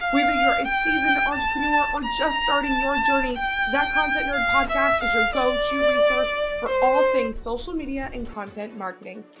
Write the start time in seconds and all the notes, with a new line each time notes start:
0.00 F5
0.64 G5
1.31 A5
2.02 A#5
2.63 A5
3.35 G5
4.32 F5
4.68 E5
5.00 F5
5.32 D5
6.66 C5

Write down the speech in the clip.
Whether you're a seasoned entrepreneur or just starting your journey, that Content Nerd podcast is your go to resource for all things social media and content marketing.